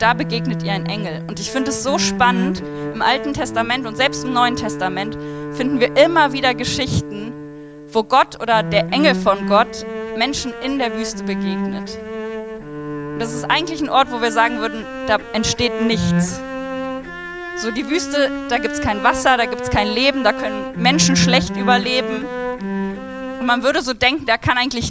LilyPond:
\new Staff \with { instrumentName = "cello" } { \time 4/4 \tempo 4 = 81 e2 a8 g8 fis8 d8 | a8 a,8 d2.~ | d2.~ d8 e8 | fis8 g8 a4 ais8 a8 g4 |
a4 d2 d'4 | c'8 ais8 a8 f8 c'4 f'4 | cis'4 d'8 c'8 b4 c'4 | f4 g8 a8 b8 g8 c'4 | }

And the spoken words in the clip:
da begegnet ihr ein Engel. Und ich finde es so spannend, im Alten Testament und selbst im Neuen Testament finden wir immer wieder Geschichten, wo Gott oder der Engel von Gott Menschen in der Wüste begegnet. Und das ist eigentlich ein Ort, wo wir sagen würden, da entsteht nichts. So die Wüste, da gibt es kein Wasser, da gibt es kein Leben, da können Menschen schlecht überleben. Und man würde so denken, da kann eigentlich